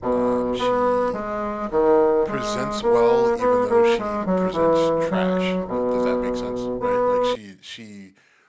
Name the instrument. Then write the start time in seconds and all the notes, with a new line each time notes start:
bassoon
0.02 B2
0.58 B3
1.12 G#3
1.70 D#3
2.27 G#3
2.81 A#3
3.38 B3
3.69 A#3
3.98 G#3
4.25 F#3
4.52 E3
5.10 F#3
5.67 B2
6.80 B3